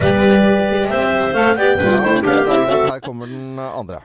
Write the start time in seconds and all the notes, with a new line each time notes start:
0.00 G3 G4 B4 D5
0.89 C4 C5 E5
1.33 A3 A4 F5
1.56 B3 G4 D5 G5
1.77 G3 F4 B4
2.01 A3 E4 C5
2.21 B3 D4 G4 F5
2.45 C4 E4 E5
2.68 F#4 A4